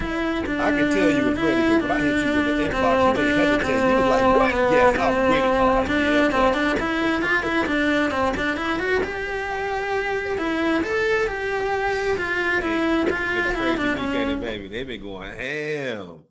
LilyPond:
\new Staff \with { instrumentName = "cello" } { \time 4/4 \tempo 4 = 133 e'4 d'2 e'4 | d'2 c'4 d'4 | c'2 b4 c'4~ | c'4 d'4 c'8 d'8 e'4 |
f'8 e'8 d'4 c'8 d'8 e'8 fis'8 | g'2. e'4 | a'4 g'2 f'4 | e'4 f'4 e'8 d'8 cis'4 | }